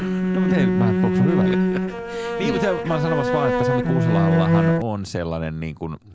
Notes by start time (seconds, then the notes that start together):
0.00 F#3
1.89 A#3
2.88 B3
3.84 E3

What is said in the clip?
No mutta hei, mä en tuoksu hyvällä. niin, niin, mutta mä oon sanomassa vaan, että Sami Kuuselallahan on sellainen niin kuin